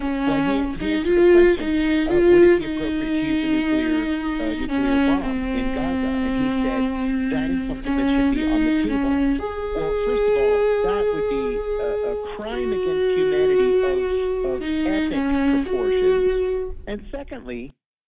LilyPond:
\new Staff \with { instrumentName = "viola" } { \time 4/4 \tempo 4 = 115 cis'4. dis'8 f'4 dis'4 | f'4 dis'2.~ | dis'4 cis'4 c'2~ | c'2. cis'4 |
dis'4 cis'4 gis'2~ | gis'1 | fis'1 | dis'4 cis'4 fis'2 | }